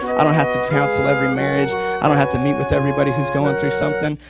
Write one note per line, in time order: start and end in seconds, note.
0.00 0.67 B3
0.00 0.69 F#4
0.00 1.37 B4
0.06 0.70 D#5
0.70 1.35 G#3
0.70 1.35 G#4
0.70 1.35 F5
1.35 2.03 F#3
1.35 1.69 C#4
1.35 2.03 A#4
1.35 2.03 F#5
1.71 2.72 F#4
2.03 2.71 C#4
2.03 2.36 B4
2.03 3.41 G#5
2.36 4.05 C#5
2.72 3.38 C#3
2.72 3.39 F4
3.38 4.05 F#3
3.38 4.08 A#4
3.38 4.08 F#5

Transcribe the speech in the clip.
I don't have to counsel every marriage. I don't have to meet with everybody who's going through something.